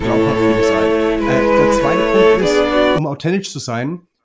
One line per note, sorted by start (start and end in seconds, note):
0.00 0.59 A2
0.00 2.40 E4
0.00 1.18 A4
0.00 1.20 C#5
0.59 1.19 A3
1.19 1.79 G#3
1.19 1.80 B4
1.19 2.11 B4
1.80 2.40 A3
1.80 2.41 C#5
2.11 2.38 A4
2.38 2.98 B3
2.38 2.98 D4
2.38 2.68 G#4
2.38 2.98 D5
2.73 2.98 F#4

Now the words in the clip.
glaubhaft für die sein. Äh, der zweite Punkt ist, um authentisch zu sein,